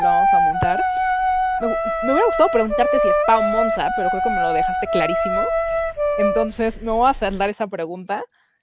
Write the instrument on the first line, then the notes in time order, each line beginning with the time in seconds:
flute
0.00 G5
0.52 F#5
1.59 E5
2.69 D5
3.23 E5
3.78 F#5
4.84 E5
5.96 D5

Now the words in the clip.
lo vamos a aumentar. Me, me hubiera gustado preguntarte si es Pau Monza, pero creo que me lo dejaste clarísimo. Entonces, me voy a saltar esa pregunta.